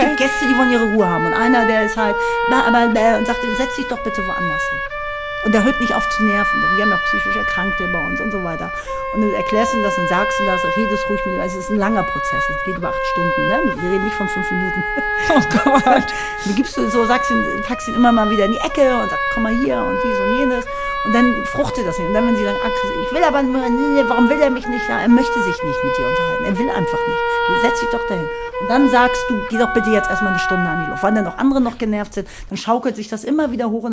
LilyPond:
\new Staff \with { instrumentName = "oboe" } { \time 4/4 \tempo 4 = 61 gis'4 a'4 ais'4 b'4 | cis''4 d''2.~ | d''4 c''2. | cis''4 c''4 gis'2~ |
gis'4 cis''4 dis''4 cis''4 | b'4 cis''4 b'2 | ais'4 gis'8 ais'8 b'4 ais'4~ | ais'4 b'4 fis'2 | }